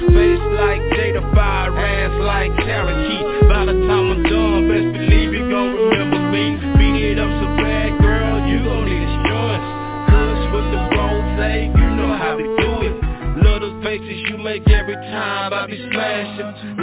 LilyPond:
\new Staff \with { instrumentName = "viola" } { \time 4/4 \tempo 4 = 148 f'4 gis'4 ais'4 gis'4~ | gis'2.~ gis'16 dis'8 gis'16~ | gis'8. fis'4. e'4.~ e'16~ | e'16 dis'4 b4 a8 d'4~ d'16~ |
d'16 cis'4 d'2~ d'8.~ | d'16 cis'4 d'2~ d'8.~ | d'1~ | d'4 cis'4 a2 | }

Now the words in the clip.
Face like Jada Fire, ass like Cherokee By the time I'm done, best believe you gon' remember me. Beat it up so bad, girl, you gon' need insurance with the rose, you know how we do it. Little faces you make every time I be smashing.